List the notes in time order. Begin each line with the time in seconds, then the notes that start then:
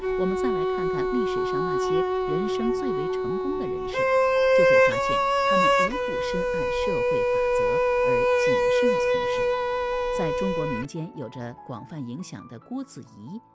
0.00 F#4
3.93 C5
4.91 C#5
5.91 B4